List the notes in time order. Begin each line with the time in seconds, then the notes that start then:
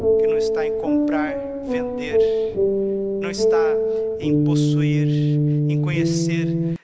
0.00 A3
0.84 D4
1.25 C#4
1.67 B3
2.10 A3
2.54 G3
3.36 A3
4.22 D3
5.92 E3